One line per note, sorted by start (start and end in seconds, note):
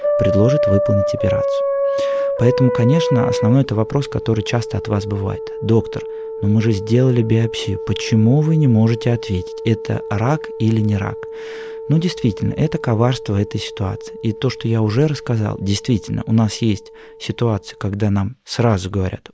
0.00 1.18 D5
1.18 2.36 C#5
2.36 3.56 B4
3.60 17.99 A4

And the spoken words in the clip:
предложит выполнить операцию. Поэтому, конечно, основной это вопрос, который часто от вас бывает. Доктор, но мы же сделали биопсию, почему вы не можете ответить, это рак или не рак? Ну, действительно, это коварство этой ситуации. И то, что я уже рассказал, действительно, у нас есть ситуации, когда нам сразу говорят